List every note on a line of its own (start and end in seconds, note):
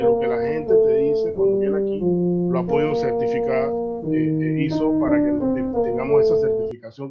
0.00 0.66 A#3
0.66 1.34 A3
1.35 1.99 G3
1.99 2.67 F3
2.68 4.02 A#3
4.03 4.70 D#3
4.70 5.04 D#4
5.06 5.40 D4
5.40 5.74 C4
5.74 6.07 A#3
6.07 6.71 A3